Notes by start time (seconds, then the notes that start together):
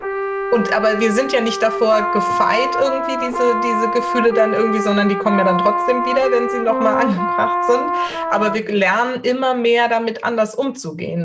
0.01 G4
1.91 F4
2.84 E4
3.33 F4
4.29 G4
5.25 F4
6.21 G4
6.67 C4
7.15 F4
8.11 E4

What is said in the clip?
Und aber wir sind ja nicht davor gefeit, irgendwie diese, diese Gefühle dann irgendwie, sondern die kommen ja dann trotzdem wieder, wenn sie nochmal angebracht sind. Aber wir lernen immer mehr damit anders umzugehen.